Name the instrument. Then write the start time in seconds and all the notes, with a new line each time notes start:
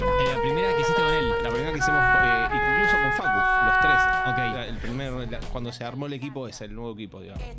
oboe
0.00 B4
0.34 A#4
1.78 F#4
2.49 G#4
3.22 F#4